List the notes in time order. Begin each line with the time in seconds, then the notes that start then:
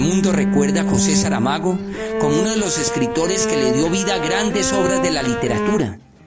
0.00 G3
1.96 A3
2.59 A#3
3.21 A3
3.87 A#3
4.51 C4
5.16 A#3
5.46 G#3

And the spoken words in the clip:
mundo recuerda a José Saramago como uno de los escritores que le dio vida a grandes obras de la literatura,